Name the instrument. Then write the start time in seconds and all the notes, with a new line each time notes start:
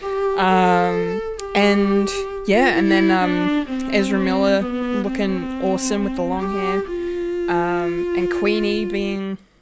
viola
0.01 G4
0.47 A4
1.37 G4
2.53 F4
2.73 E4
3.19 D4
3.66 C4
4.60 B3
5.05 C4
6.40 G4
6.87 F4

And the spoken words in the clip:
Um, and yeah, and then um, Ezra Miller looking awesome with the long hair. Um, and Queenie being,